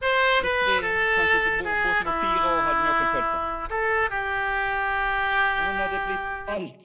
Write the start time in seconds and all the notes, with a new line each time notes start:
0.01 C5
0.43 B4
0.81 A4
1.64 G#4
2.04 E4
3.69 A4
4.10 G4